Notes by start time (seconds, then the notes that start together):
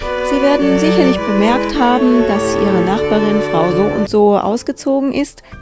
0.00 B3 F#4 B4 D5
0.59 F#3 A4
1.15 G#3 E4 B4
1.74 A3 A4 C#5
2.07 F#4
2.32 A2 G4
2.89 D3 F#4 D5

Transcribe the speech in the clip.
Sie werden sicherlich bemerkt haben, dass Ihre Nachbarin Frau so und so ausgezogen ist.